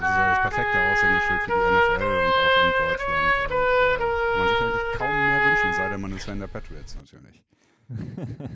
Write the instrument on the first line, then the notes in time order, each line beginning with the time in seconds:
oboe
0.00 F#4
0.50 G#4
1.49 A#4
2.00 C5
2.98 C#5
3.50 B4
3.99 A#4
4.99 G#4